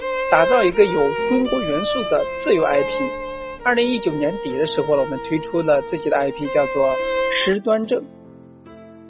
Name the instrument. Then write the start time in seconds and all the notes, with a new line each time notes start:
violin
0.00 C5
0.72 A#4
1.44 D5
2.17 C5
3.59 A#4
6.44 C5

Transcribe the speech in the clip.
打造一个有中国元素的自由 IP。二零一九年底的时候呢，我们推出了自己的 IP，叫做 石端正。